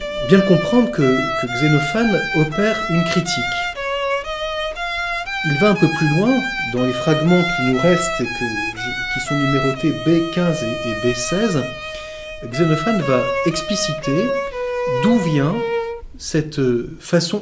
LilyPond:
\new Staff \with { instrumentName = "violin" } { \time 4/4 \tempo 4 = 120 d''2 e''4 f''4 | g''4 e''4. f''4 cis''8~ | cis''8 dis''4 f''4 g''4 gis''8~ | gis''8 g''4 dis''4 f''4 e''8~ |
e''8 gis''4 fis''4 e''4 dis''8~ | dis''1~ | dis''4 e''4 cis''4 dis''4 | cis''4 b'2 ais'4 | }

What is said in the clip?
bien comprendre que, Xénophane opère une critique. Il va un peu plus loin dans les fragments qui nous restent et qui sont numérotés B15 et, et B16. Xénophane va expliciter d'où vient cette façon